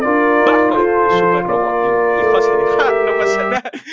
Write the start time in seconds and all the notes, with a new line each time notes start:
0.00 D4 F4 A#4 D5
0.40 D#4
0.72 F4 A4 C5
1.10 F3
1.45 A#3 A#4 D5
2.19 A3
2.85 G4 E5
3.21 G3